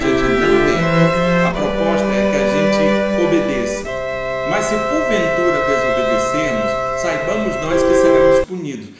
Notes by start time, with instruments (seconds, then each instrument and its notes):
0.00 cello C3, viola E4, violin G4 E5
0.40 cello D3, viola F4
0.75 cello E3, viola G4, violin C5
1.15 cello F3
1.53 cello G3, violin B4 D5
3.83 cello C3, violin C5 E5
7.69 viola E4, violin G4 C5